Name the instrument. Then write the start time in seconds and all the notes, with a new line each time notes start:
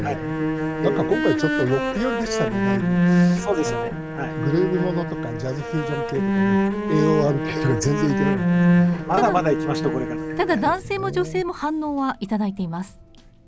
cello
0.00 D#3
1.11 D#4
1.38 D4
1.69 C4
1.96 A#3
2.25 A3
2.51 G3
2.80 F3
3.39 A#3
3.91 D#3
5.58 A#3
6.17 G3
6.71 G#3
7.26 D#3
7.85 G#3
8.09 G3
8.37 F3
8.97 D#3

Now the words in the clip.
はいなんか今え回ちょっとロック寄りでしたね、だいぶ。ーそうですよね。はい。グルーブものとかジャズフュージョン系とかね、AOR 系とか全然いけなかったですね。まだまだ行きましょう、これから。ただ男性も女性も反応はいただいています。